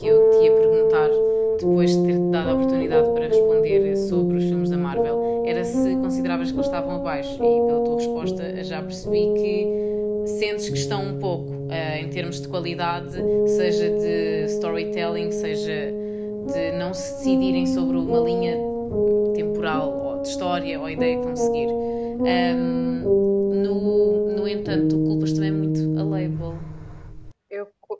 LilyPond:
\new Staff \with { instrumentName = "tuba" } { \time 4/4 \tempo 4 = 73 a2 f4 c'8 ais8 | a8 g8 f4 ais4 c'4 | cis'4 ais4 fis4 gis4~ | gis4 cis2. |
gis1 | cis'4 c'4 ais4 gis4 | cis'4. b8 ais4 b4 | g4 gis4 dis2 | }